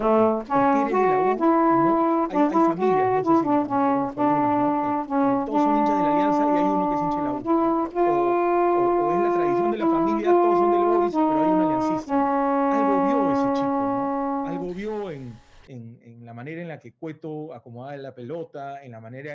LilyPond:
\new Staff \with { instrumentName = "saxophone" } { \time 4/4 \tempo 4 = 131 a4 cis'4 fis'4 e'4~ | e'4 d'8 e'8 fis'4 e'8 d'8 | cis'4 d'2 cis'4 | d'1~ |
d'16 e'4 f'2~ f'8.~ | f'4~ f'16 e'4 f'4.~ f'16~ | f'16 dis'2 cis'4.~ cis'16~ | cis'1 | }